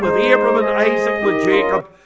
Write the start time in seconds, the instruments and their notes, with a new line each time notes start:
0.00 tuba G#3, trombone D#4, horn C5, trumpet C5
0.59 trombone G#4, trumpet D#5
1.20 tuba D#4, trombone G4, horn A#4
1.50 tuba C#4, trombone F4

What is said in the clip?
with Abraham and Isaac and with Jacob